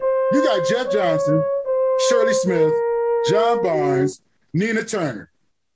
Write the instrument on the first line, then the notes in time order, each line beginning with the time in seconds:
horn
0.00 C5
0.84 C#5
1.64 C5
2.46 A#4
3.70 F#4